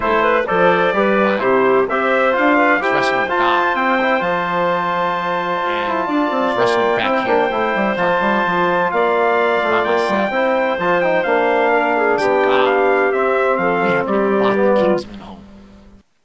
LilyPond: <<
  \new Staff \with { instrumentName = "trumpet" } { \time 4/4 \tempo 4 = 128 c''4 d''2 c''4 | e''4 f''4 g''4 a''4 | g''4 a''2.~ | a''2 g''2~ |
g''4 a''2 f''4~ | f''4 g''2 a''8 g''8 | f''2 g''4 f''4 | e''4 f''4 d''2 | }
  \new Staff \with { instrumentName = "clarinet" } { \time 4/4 a'8 b'8 c''4 b'4 g'4 | c''4. b'8 c''2~ | c''1~ | c''4 d''2 c''4~ |
c''2. d''4~ | d''2 c''2~ | c''4 ais'8 gis'8 g'2~ | g'4 a'4 g'4. f'8 | }
  \new Staff \with { instrumentName = "trombone" } { \time 4/4 e'4 a'4 g'4 e'4 | g'4 f'4 g'4 f'4~ | f'8 e'8 f'2.~ | f'2. e'8 d'8 |
e'4 f'2.~ | f'2 e'4 f'8 dis'8 | d'1 | c'2. b4 | }
  \new Staff \with { instrumentName = "bassoon" } { \time 4/4 a4 f4 g4 c4 | c'4 d'4 e'4 f'4 | c'4 f2. | f'8 e'8 d'8 c'8 ais4 c'8 ais8 |
a8 g8 f8 g8 f4 ais4~ | ais8 a8 ais8 g8 c'4 f4 | ais2 b2 | c'4 f4 g2 | }
>>